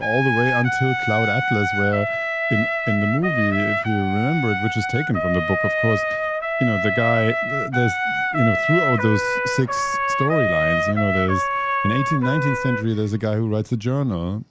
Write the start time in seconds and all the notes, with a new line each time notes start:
0.00 G#5
0.64 F#5
1.92 E5
3.22 D#5
3.51 E5
3.84 F#5
5.13 D#5
6.41 E5
7.72 F#5
8.33 E5
8.98 B4
9.67 C#5
10.29 D#5
10.95 E5
11.28 C#5
12.21 B4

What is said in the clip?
all the way until Cloud Atlas, where in in the movie, if you remember it, which is taken from the book, of course, you know the guy. There's you know throughout those six storylines, you know there's in 18th, 19th century, there's a guy who writes a journal